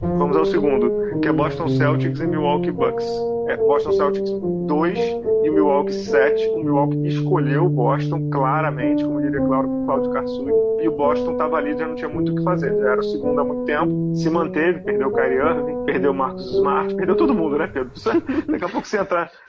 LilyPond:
\new Staff \with { instrumentName = "tuba" } { \time 4/4 \tempo 4 = 109 f8 g8 gis4 dis8 cis8 c4 | f4 ais4. a8 g4 | f4 ais8 a8 g4 a4 | d1 |
d'4 c'4 b4 a4 | b2 e4 gis4 | b4 e4 fis4 gis8 ais8 | b4 fis4 g4 gis4 | }